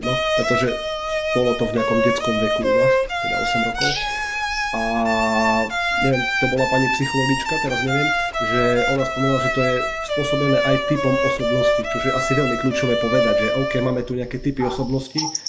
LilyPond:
\new Staff \with { instrumentName = "violin" } { \time 4/4 \tempo 4 = 137 dis''4 e''8 dis''2~ dis''8 | cis''4 dis''4 c''4 f''4~ | f''8 fis''8 gis''2~ gis''8 a''8~ | a''4 f''4 g''4 a''4 |
ais''4 a''8 g''8 f''4 e''4 | f''8 e''2~ e''8 d''4~ | d''4 cis''4 d''4 e''4~ | e''4 d''2. | }